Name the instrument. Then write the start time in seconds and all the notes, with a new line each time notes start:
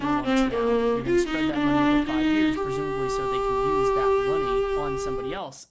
viola
0.00 D4
0.24 C4
0.51 A#3
1.06 F4
1.25 D#4
1.54 D4
2.07 D#4
2.55 G4